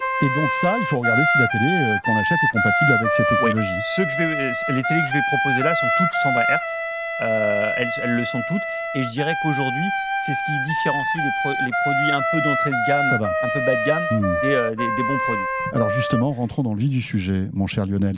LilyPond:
\new Staff \with { instrumentName = "trumpet" } { \time 4/4 \tempo 4 = 118 c''2 f''4 g''4 | a''4 f''4 d''4 e''4~ | e''4. f''8 g''4 e''4 | f''4 e''2.~ |
e''2 g''2~ | g''4 a''4 g''4 f''4 | e''4 f''4 dis''2 | d''4 c''2 d''4 | }